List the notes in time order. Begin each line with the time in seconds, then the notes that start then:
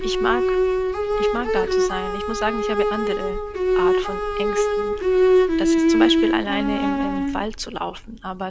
0.00 F#4
0.93 G#4
1.44 A4
1.67 F#4
1.89 G#4
3.55 F#4
4.03 G#4
5.01 F#4
5.48 E4
6.46 C#4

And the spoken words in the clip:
ich mag ich mag da zu sein. Ich muss sagen, ich habe andere Art von Ängsten. Das ist zum Beispiel alleine im im Wald zu laufen, aber